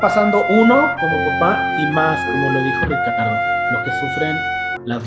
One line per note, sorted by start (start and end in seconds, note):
0.00 0.95 F5
0.97 1.91 G5
1.91 2.86 G#5
2.90 3.84 F5
3.84 4.77 F#5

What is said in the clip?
pasando uno como papá y más, como lo dijo Ricardo, lo que sufren las